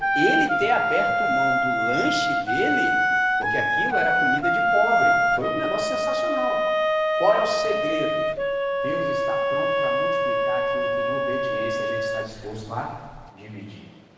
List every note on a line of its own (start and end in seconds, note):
0.00 0.48 G5
0.48 2.45 F5
2.45 3.42 F#5
3.42 3.90 G#5
3.90 4.39 F#5
4.41 5.39 F5
5.40 8.35 D#5
8.36 12.30 C#5